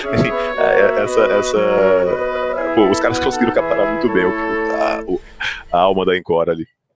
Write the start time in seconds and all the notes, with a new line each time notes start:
0.00 C#4 G#4 C#5 E5
0.29 B3
0.54 A#3 F#4 F#5
0.78 E5
1.03 B3 B4 D#5
1.54 F#3 A#4 C#5
2.04 B3 B4 D#5
2.53 E4 G#4 E5
2.82 A4
3.05 B2 B4 F#5
3.31 D#4 A4
3.55 E3 E4 G#4 E5
4.06 A3 A4 C#5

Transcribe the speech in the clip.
Enfim, é, essa, essa, pô, os caras conseguiram capturar muito bem o, a, a alma da Encore ali.